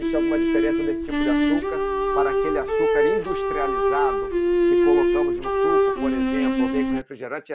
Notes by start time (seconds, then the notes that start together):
0.01 E4
1.10 D4
1.61 G4
2.68 A4
3.25 G4
4.31 F4
5.43 G4
5.96 C4